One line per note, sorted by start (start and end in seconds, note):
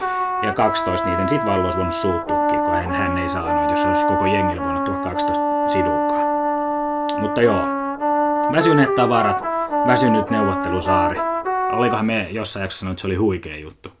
0.00 0.57 F#4
0.58 2.26 E4
2.26 2.83 D4
2.87 3.44 C#4
3.45 4.56 D4
4.56 5.12 C#4
5.12 7.41 D4
7.42 7.99 C#4
7.99 8.56 D4
8.59 8.84 A4
8.84 9.12 G4
9.12 9.41 F#4
9.43 9.69 E4
9.69 10.26 D4
10.26 10.84 C#4
10.85 11.14 D4
11.16 11.44 E4
11.44 12.02 F#4